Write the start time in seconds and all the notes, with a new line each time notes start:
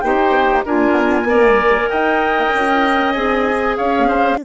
0.00 D#4 G4 C5 G5
0.65 D4 F4 A#4 G#5
1.24 A#3 A#4 D5
1.89 D#4 D#5 G5
2.54 C#4
3.12 C4 G#4 G#5
3.76 C#4 C#5 F5
4.07 C5